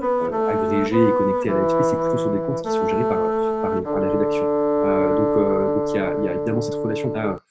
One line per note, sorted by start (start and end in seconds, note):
0.00 0.29 B3
0.30 0.89 A3
0.90 1.46 B3
1.46 2.63 E3
2.63 3.81 A3
3.83 7.36 D3